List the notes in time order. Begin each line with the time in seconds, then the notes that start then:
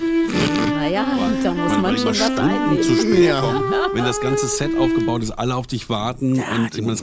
0.00 E4
0.31 D4
0.93 C4
1.55 D4
1.83 B3
2.15 C4
2.46 D4
2.76 E4
3.06 F4
3.37 G4
3.98 G#4
4.62 E4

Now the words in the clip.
Naja, da muss man überleg schon was Stunden einnehmen. zu spät Ja. kommen, wenn das ganze Set aufgebaut ist, alle auf dich warten und ich meine, das